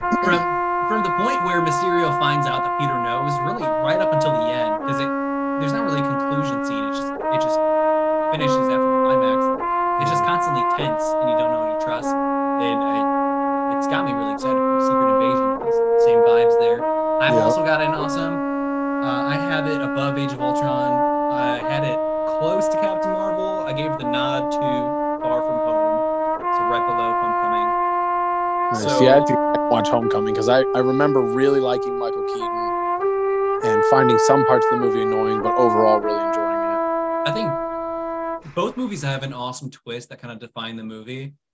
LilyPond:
\new Staff \with { instrumentName = "trombone" } { \time 4/4 \tempo 4 = 50 f'2. dis'4 | cis'2 dis'4 c'4 | f'4 dis'4 cis'2 | c'4 ais4 dis'4 cis'4~ |
cis'4 d'4 dis'2 | d'4 dis'4 f'2 | d'4 g'2 f'8 g'8 | a'4 g'8 f'8 e'2 | }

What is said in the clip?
from from the point where Mysterio finds out that Peter knows, really right up until the end, because it there's not really a conclusion scene. It just it just finishes after the climax. It's just constantly tense, and you don't know who to trust. And I, it's got me really excited for Secret Invasion because same vibes there. I've Yeah. also got an awesome. Uh, I have it above Age of Ultron. I had it close to Captain Marvel. I gave the nod to Far From Home, so right below Homecoming. Nice. So- yeah, I have to watch Homecoming because I I remember really liking Michael Keaton, and finding some parts of the movie annoying, but overall really enjoying it. I think both movies have an awesome twist that kind of define the movie,